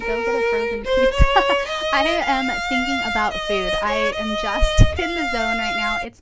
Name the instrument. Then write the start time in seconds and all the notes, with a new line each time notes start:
violin
0.00 A#4
0.84 C5
1.11 C#5
1.65 D#5
2.21 F5
3.30 D#5
3.87 C#5
4.12 D#5
4.96 F5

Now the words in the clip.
go get a frozen pizza. I am thinking about food. I am just in the zone right now. It's